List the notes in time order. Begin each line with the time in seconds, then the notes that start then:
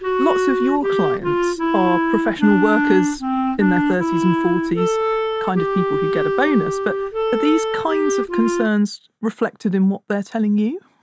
0.00 F#4
0.80 G4
1.21 F4
1.56 E4
2.38 D4
3.18 C4
3.56 D4
3.96 E4
4.73 A4
5.53 G4
7.11 A4
7.86 G4
8.28 F4